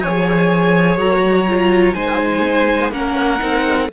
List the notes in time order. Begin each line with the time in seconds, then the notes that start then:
0.00 F3 G#4 C#5 G#5
0.96 F#3 F#4 A#5
1.48 F4
1.94 G#3 D#4 C5 G#5
2.91 A#3 C#4 A#4 F#5
3.39 C4 D#4